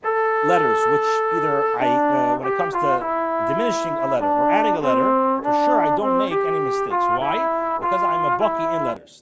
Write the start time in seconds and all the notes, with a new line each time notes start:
0.04 A4
1.79 D4
2.43 G4
2.73 F4
3.00 E4
4.19 D4
4.82 C4
5.42 D4
6.01 C4
6.30 G4
6.90 F4
7.21 E4
7.82 F4
8.39 E4